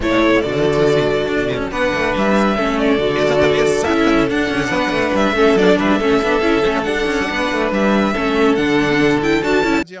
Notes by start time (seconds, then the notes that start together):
0.00 A3 E4 A4 C#5
0.41 D3 F#4 D5
1.26 D4
1.53 C#4
1.71 B3 D4 B4 F#5
1.93 A3
2.16 G3 E5
2.56 A3 C#4 A4
2.78 D5
2.98 D3 F#4
3.84 C#4 E4 E5
4.29 D4 F#5
4.49 C#4
4.68 B3 B4
4.90 A3
5.13 G3 E5
5.32 A3 C#4 A4
5.54 F#3 D4 D5
5.78 G3 B4 E5
5.98 A3 C#4 A4
6.23 B3 D4
6.41 C#4 E4
6.63 A3 C#4
6.83 D4 F#5
7.06 C#4
7.30 B3 B4
7.51 A3
7.71 G3 E5
8.13 A3 C#4 A4
8.55 D3 D4 F#5
9.21 E4 G5
9.42 D4 F#4 A5
9.63 C#4 E4